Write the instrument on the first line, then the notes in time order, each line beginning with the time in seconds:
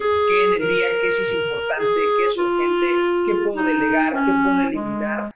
clarinet
0.00 G#4
0.58 A#4
1.76 G#4
2.35 F4
3.53 D#4
4.11 C#4
4.71 G#3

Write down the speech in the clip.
qué en el día, qué sí es importante, qué es urgente, qué puedo delegar, qué puedo eliminar.